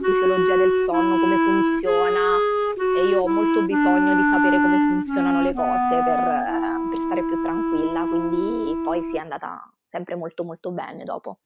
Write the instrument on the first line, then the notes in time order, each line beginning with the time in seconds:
clarinet
0.00 F#4
0.90 E4
1.83 G#4
2.76 F#4
3.23 E4
3.68 D4
5.05 C#4
5.53 B3
6.44 E4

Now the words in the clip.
fisiologia del sonno, come funziona e io ho molto bisogno di sapere come funzionano le cose per, per stare più tranquilla, quindi poi si è andata sempre molto molto bene dopo.